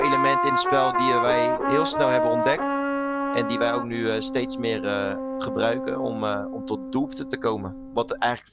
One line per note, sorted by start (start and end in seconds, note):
0.00 0.65 F4
0.65 0.94 F#4
0.94 1.26 F4
1.28 1.60 D#4
1.61 1.92 C#4
1.92 2.57 D#4
2.58 3.86 C#4
3.86 8.36 C4